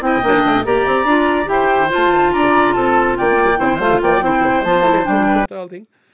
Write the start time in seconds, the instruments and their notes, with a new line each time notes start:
0.00 bassoon C4, clarinet E4, oboe D#5, flute G5
0.23 bassoon A#3, clarinet D4
0.45 bassoon A3
0.64 bassoon A#3, clarinet G4, oboe D5, flute A#5
0.86 bassoon C4
1.04 bassoon D4, clarinet F4
1.45 bassoon E4, clarinet G4, flute G5
1.52 oboe C5
1.88 clarinet F4, flute A5
1.95 bassoon F4
2.32 bassoon D4, oboe D5, flute A#5
2.73 bassoon C4, oboe A4, flute A5
3.17 bassoon A#3, oboe D5, flute G5
3.56 bassoon C4, clarinet E4, oboe C5
3.79 bassoon A3, clarinet F4, flute F5
4.01 bassoon A#3, oboe D5, flute G5
4.21 bassoon C4, clarinet E4, oboe C5
4.63 bassoon F3, clarinet F4, flute A5
4.82 clarinet E4
5.03 bassoon G3, clarinet D4, flute G5
5.27 oboe B4